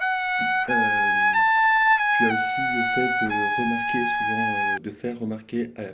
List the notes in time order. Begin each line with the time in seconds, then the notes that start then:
0.00 F#5
0.68 G#5
1.33 A5
1.98 G#5
2.30 F#5
3.29 G#5